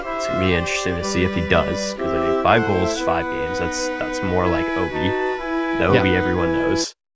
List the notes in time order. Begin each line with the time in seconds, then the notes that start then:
0.00 E4 G4 C5 E5
0.25 F4
0.50 G4 D5
1.00 G3 B4
1.97 C4 E4 G4 E5
2.47 A3 C5 F#5
2.72 G5
2.82 E5
2.95 B3 B4 F#5
3.44 D#4
4.40 E4 G#5
4.89 D#4 F#4 A5
5.37 E4 G#5
5.86 B3 D#4 F#5
6.34 E3 E4 G#5